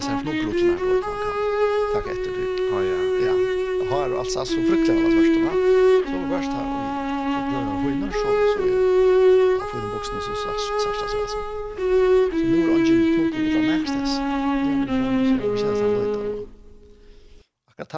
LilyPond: \new Staff \with { instrumentName = "viola" } { \time 4/4 \tempo 4 = 117 cis'8 dis'8 f'8 fis'8 gis'2 | fis'1~ | fis'8. e'2 fis'4 cis'16~ | cis'2.~ cis'8. gis'16~ |
gis'8. fis'2 gis'4~ gis'16~ | gis'2. fis'4 | e'2 dis'4 cis'4~ | cis'4 c'4 gis2 | }